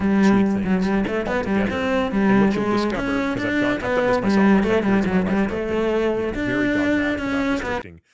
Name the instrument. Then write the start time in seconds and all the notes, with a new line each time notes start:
cello
0.00 G3
0.64 F#3
0.83 G3
1.07 A3
1.26 B3
1.45 G3
1.69 C4
2.11 G3
2.52 G#3
2.95 C#4
3.37 D4
3.80 B3
4.23 G3
4.63 A3
4.82 G3
5.05 F#3
5.28 G3
5.49 A3
6.34 D4
7.18 C#4
7.62 B3